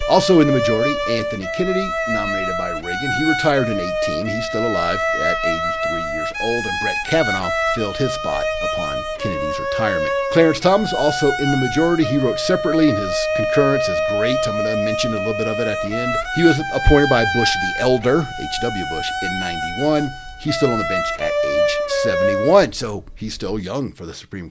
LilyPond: \new Staff \with { instrumentName = "violin" } { \time 4/4 \tempo 4 = 85 d''2 e''2 | fis''4 dis''4 e''2~ | e''4 gis''4 fis''8 e''8 dis''4~ | dis''4 cis''2 fis''4~ |
fis''4 dis''2.~ | dis''2~ dis''8 e''8 fis''8 g''8~ | g''4. fis''2~ fis''8~ | fis''4 e''4 d''4 cis''4 | }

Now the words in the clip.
Also in the majority, Anthony Kennedy, nominated by Reagan. He retired in 18. He's still alive at 83 years old. And Brett Kavanaugh filled his spot upon Kennedy's retirement. Clarence Thomas, also in the majority, he wrote separately, and his concurrence is great. I'm going to mention a little bit of it at the end. He was appointed by Bush the Elder, H.W. Bush, in 91. He's still on the bench at age 71, so he's still young for the Supreme